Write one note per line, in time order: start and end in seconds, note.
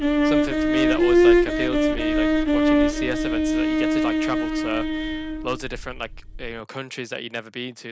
0.00 0.48 D4
0.50 0.98 D#4
0.98 1.46 F4
1.47 1.71 D#4
1.71 1.95 D4
1.98 2.46 D#4
2.46 2.92 D4
2.92 5.58 D#4